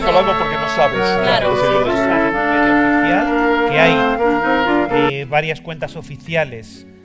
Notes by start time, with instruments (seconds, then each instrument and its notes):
0.00 bassoon A3, clarinet A4, oboe C#5, flute E5
0.92 bassoon F#3, clarinet A#4, flute F#5
1.16 flute E5
1.39 bassoon B3, clarinet F#4, oboe B4, flute D5
1.66 clarinet G4
1.84 bassoon C#4, clarinet F4, oboe A4, flute E5
2.00 clarinet F#4
2.09 clarinet E4
2.32 bassoon D4, clarinet D4, flute F5
3.25 bassoon A#3, oboe A#4
3.71 bassoon A3, clarinet C4, oboe C5
4.17 bassoon A#3, clarinet D4, oboe A#4
4.40 bassoon C4, clarinet D#4
4.63 bassoon D4, clarinet F4
4.88 bassoon A#3, clarinet D4, oboe A4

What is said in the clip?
nunca lo hago porque no sabes Claro. realmente si Si ayudas no o sale en un medio oficial que hay eh, varias cuentas oficiales